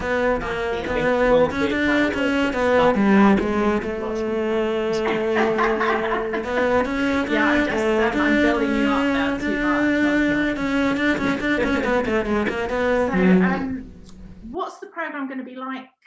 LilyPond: \new Staff \with { instrumentName = "cello" } { \time 4/4 \tempo 4 = 142 b4 ais4 b4. cis'8 | d'4 cis'4 b4 g4 | gis4 a2.~ | a2.~ a16 b8.~ |
b16 cis'4 d'4 a4 d'8.~ | d'16 cis'2 d'4.~ d'16~ | d'4 cis'4 d'8 cis'8 d'8 cis'8 | b8 a8 gis8 ais8 b4 fis4 | }